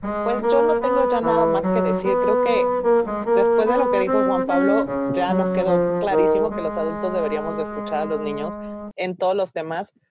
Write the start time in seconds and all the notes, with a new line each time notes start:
0.02 G#3
0.42 A#3
0.80 B3
1.21 E3
1.62 F#3
2.03 B3
2.82 A#3
3.06 G#3
3.25 A#3
3.64 B3
4.06 C4
4.47 C#4
4.85 C#3
5.28 F#3
5.65 F3
6.10 D#3
6.49 G#3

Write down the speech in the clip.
Pues yo no tengo ya nada más que decir. Creo que después de lo que dijo Juan Pablo, ya nos quedó clarísimo que los adultos deberíamos de escuchar a los niños en todos los temas